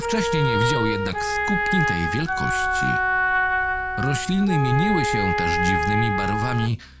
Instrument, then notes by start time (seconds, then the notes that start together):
oboe
0.00 A#4
1.13 G#4
2.26 F#4
4.47 G#4